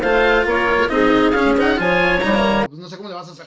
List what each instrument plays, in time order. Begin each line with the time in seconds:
0.00 bassoon A3, cello F4, clarinet C5, oboe F5
0.45 bassoon A#3, clarinet A#4, oboe C#5
0.88 bassoon C4, cello D#4, clarinet G#4, oboe D#5
1.30 bassoon C#4, cello C#4, oboe F5
1.57 cello D#4, oboe F#5
1.76 bassoon F3, cello F4, clarinet C#5, oboe G#5
2.20 bassoon G3, cello D#4, oboe A#5
2.34 cello A#3